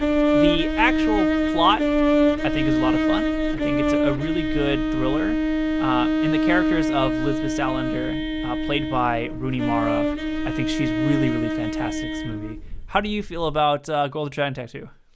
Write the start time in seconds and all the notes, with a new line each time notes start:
0.00 D4
0.57 D#4
1.78 D4
2.37 D#4
3.58 D4
4.19 D#4
9.58 D4
10.16 D#4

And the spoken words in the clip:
The actual plot I think is a lot of fun. I think it's a, really good thriller. Uh, and the characters of Lisbeth Salander, uh, played by Rooney Mara, I think she's really, really fantastic this movie. How do you feel about uh, the Dragon Tattoo?